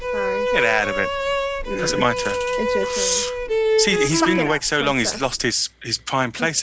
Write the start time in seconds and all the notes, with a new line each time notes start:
0.00 B4
0.81 C#5
1.64 B4
3.48 A4
3.90 G#4
4.12 E4